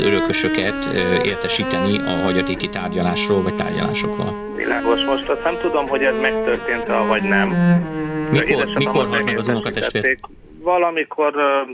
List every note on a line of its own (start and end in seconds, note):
0.00 0.30 E4
0.30 0.62 D#4
0.66 0.95 C#4
0.95 1.27 B3
1.29 1.60 A#3
1.60 1.90 C4
1.90 2.54 C#4
2.59 4.62 G#3
4.62 5.23 C#4
5.23 5.86 A#3
5.90 6.54 A3
6.56 6.86 A#3
6.86 7.18 G#3
7.19 7.50 G3
7.50 7.81 F3
7.81 8.45 D#3
8.45 9.73 G#3